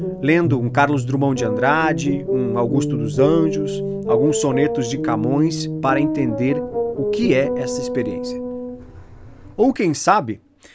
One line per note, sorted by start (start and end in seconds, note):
0.00 0.44 F#3
0.44 1.33 B2
1.36 1.80 B3
1.80 2.02 E3
2.05 2.26 F#3
2.26 2.67 G3
2.67 3.12 D3
3.15 4.05 G3
4.05 4.50 A3
4.50 4.94 A#3
4.94 5.84 D#3
5.87 6.27 D#4
6.27 6.48 C#4
6.48 6.71 B3
6.72 6.95 A#3
6.95 7.18 G#3
7.22 7.41 F#3
7.41 8.76 B3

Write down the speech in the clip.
lendo um Carlos Drummond de Andrade, um Augusto dos Anjos, alguns sonetos de Camões para entender o que é essa experiência. Ou quem sabe,